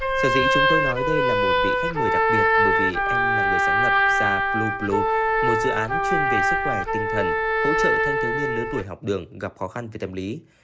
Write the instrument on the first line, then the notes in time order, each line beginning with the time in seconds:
oboe
0.00 C5
0.95 B4
1.94 A4
2.93 G4
4.90 A4
5.88 G4
6.86 A4